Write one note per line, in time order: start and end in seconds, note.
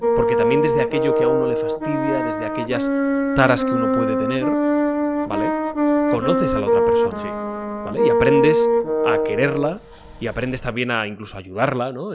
0.00 0.88 A#3
0.89 1.77 D#3
1.80 2.68 D#4
2.69 3.55 C#4
3.55 4.39 C4
4.39 5.27 D4
5.31 5.74 D#4
5.74 6.18 D4
6.19 6.63 C4
6.65 7.09 A#3
7.09 7.96 G#3
7.96 8.83 A#3
8.83 9.71 D#3